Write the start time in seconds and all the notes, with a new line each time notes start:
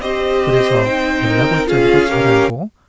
0.00 C4 G4 C5 D#5
0.84 D#4 G5
1.28 A#4
1.66 C#4 F4 G#4 F5
2.09 G4 A#4